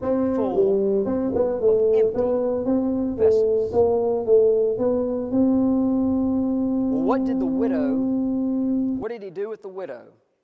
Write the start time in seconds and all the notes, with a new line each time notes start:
0.01 C4
0.54 G3
1.05 C4
1.34 B3
1.60 A3
2.14 B3
2.65 C4
3.17 A3
3.72 A#3
4.25 A3
4.78 B3
5.31 C4